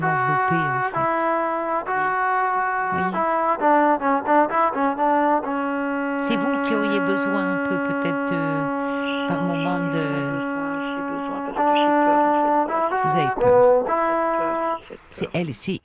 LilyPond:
\new Staff \with { instrumentName = "trombone" } { \time 4/4 \tempo 4 = 130 fis'2 e'2 | fis'2~ fis'8. e'4 d'16~ | d'8. cis'8 d'8 e'8 cis'8 d'4 cis'16~ | cis'1~ |
cis'1~ | cis'1~ | cis'4 d'2~ d'8 e'8 | fis'4 b4 e'2 | }